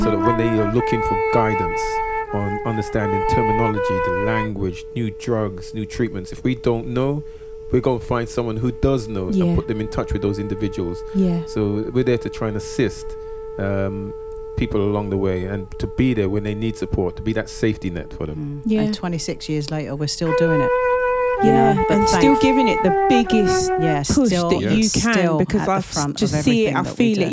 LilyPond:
\new Staff \with { instrumentName = "flute" } { \time 4/4 \tempo 4 = 80 e'4 a'2 gis'4 | a'4 b'4 a'2~ | a'1~ | a'1~ |
a'1~ | a'1~ | a'2. b'4~ | b'8 g'8 a'4. g'8 fis'4 | }